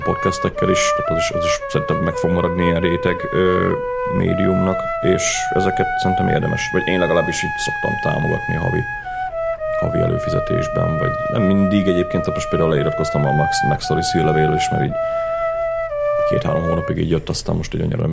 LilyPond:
\new Staff \with { instrumentName = "flute" } { \time 4/4 \tempo 4 = 113 cis''4 d''4 e''8 d''8 cis''4 | b'2 cis''4 b'4 | e''2 fis''2 | gis''1~ |
gis''4 fis''8 e''8 dis''8 e''8 dis''4~ | dis''1 | e''4 g''4 fis''2 | e''2 d''4 cis''4 | }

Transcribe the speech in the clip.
podcastekkel is, tehát az is, az is szerintem meg fog maradni ilyen réteg ö, médiumnak, és ezeket szerintem érdemes, vagy én legalábbis így szoktam támogatni havi havi előfizetésben, vagy nem mindig egyébként, tehát most például leiratkoztam a Max, Max Story szírlevélről is, mert így két-három hónapig így jött, aztán most így annyira nem